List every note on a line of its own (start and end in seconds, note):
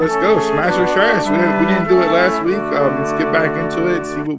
0.00 0.64 A3
0.00 0.63 C#4
0.00 0.30 A4
0.00 0.61 A4
0.35 0.64 G#4
0.63 0.94 B3
0.63 1.84 D4
0.63 1.25 F#4
0.63 1.24 D5
0.97 1.24 A3
1.24 1.85 G3
1.24 1.86 B4
1.24 2.44 E5
1.85 2.44 A3
1.85 2.44 C#4
1.85 2.15 A4
2.15 2.46 E4
2.44 4.26 D3
2.44 4.26 A3
2.44 4.27 F#4
2.44 4.26 D5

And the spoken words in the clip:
let's go. Smash or trash. We, we didn't do it last week. Um, let's get back into it. See what